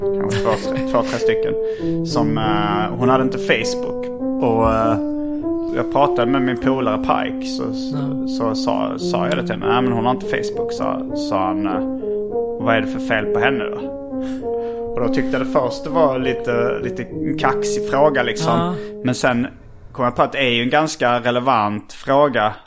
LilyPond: \new Staff \with { instrumentName = "tuba" } { \time 4/4 \tempo 4 = 100 g4 c'4 a4 e8 d8 | e8 f8 g4 b4 c'4 | d'4 e'4 f'4 c'4~ | c'2. f4 |
g4 gis8 ais8 c'8 d'8 dis'8 c'8 | gis8 ais8 c'4 gis4 cis'8 c'8 | ais4 c'4 cis'8 c'8 ais8 gis8 | fis8 dis8 gis2. | }